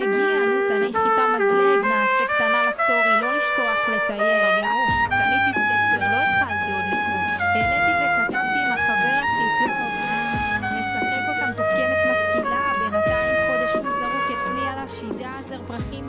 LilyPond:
\new Staff \with { instrumentName = "trumpet" } { \time 4/4 \tempo 4 = 130 g'2 a'4 g'4 | c''4 d''4 e''4 d''4~ | d''4 dis''4 ais''4 g''4 | gis''4 g''4 gis''2 |
f''2 fis''4 gis''4 | ais''4 gis''2 fis''4~ | fis''4 dis''2 cis''4 | dis''2 cis''2 | }